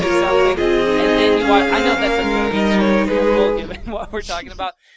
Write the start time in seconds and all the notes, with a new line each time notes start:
0.00 A#3 F4 A#4 C#5
0.27 F#4
0.56 C4 F4 G#4 D#5
0.87 D#4
1.39 C#4 F5
1.70 C4
1.96 A#3 A#4
2.22 G#3
2.50 G3 D#4 D#5
2.80 C#5
3.07 G#3 G#4 B4